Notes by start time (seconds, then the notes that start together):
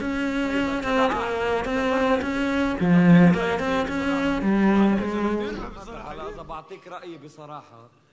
0.00 C#4
0.83 C4
1.12 A#3
1.64 C4
2.21 C#4
2.80 F3
3.34 A#3
3.59 C4
3.88 C#4
4.42 G3
4.99 G#3